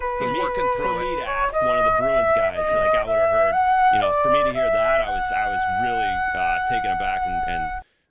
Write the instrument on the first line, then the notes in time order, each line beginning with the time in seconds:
flute
0.00 B4
1.26 C#5
1.51 D#5
2.00 E5
2.53 D#5
3.06 E5
3.52 F#5
4.01 D5
4.54 E5
5.05 F#5